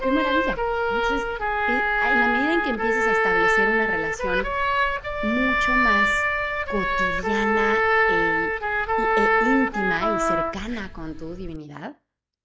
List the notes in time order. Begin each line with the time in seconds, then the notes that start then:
0.00 C5
0.57 A#4
1.39 G#4
2.78 A4
4.19 B4
4.43 C#5
5.03 D5
6.66 C#5
7.23 A4
8.60 G#4
8.87 A4
9.72 G#4
9.99 E4